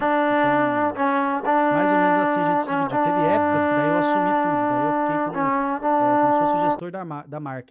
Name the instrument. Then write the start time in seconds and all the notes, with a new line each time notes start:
trombone
0.00 D4
0.95 C#4
1.45 D4
2.66 C#4
2.91 D4
5.34 C#4
5.81 D4